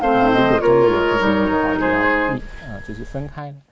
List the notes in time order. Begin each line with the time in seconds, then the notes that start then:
0.00 A3 C4 C5 F5
0.31 D#5
0.58 A#3 F4 A#4 C#5
0.90 G#3
1.18 G3 D#4
1.49 D#3
1.78 G#3 G#4 C5